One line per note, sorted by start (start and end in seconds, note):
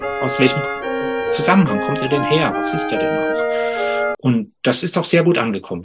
0.00 0.83 C#4
0.00 0.82 G#4
0.00 1.66 C#5
0.00 0.82 F5
0.82 1.24 C4
0.82 1.65 A#4
0.82 1.65 G5
1.26 1.65 A#3
1.65 2.06 C4
1.65 2.07 G#4
1.65 2.07 D#5
1.65 2.50 G#5
2.09 2.49 D4
2.09 2.50 F4
2.09 2.91 F5
2.49 3.31 D#4
2.49 2.71 G4
2.49 3.36 G5
2.72 2.92 G#4
2.91 3.76 A#4
2.91 3.75 D#5
3.31 4.14 A#3
3.37 4.15 F5
3.76 4.15 G#4
3.76 4.15 D5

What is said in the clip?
aus welchem Zusammenhang kommt er denn her? Was ist er denn auch? Und das ist auch sehr gut angekommen.